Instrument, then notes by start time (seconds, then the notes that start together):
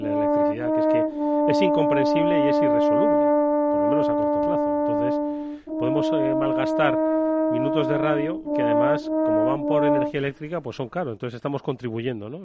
horn
0.00 D4
0.56 D#4
1.09 D4
5.67 D#4
8.45 D4
9.01 D#4
9.57 D4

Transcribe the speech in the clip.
la electricidad, que es que es incomprensible y es irresoluble por lo menos a corto plazo. Entonces, podemos eh, malgastar minutos de radio que además, como van por energía eléctrica, pues son caros. Entonces estamos contribuyendo, ¿no?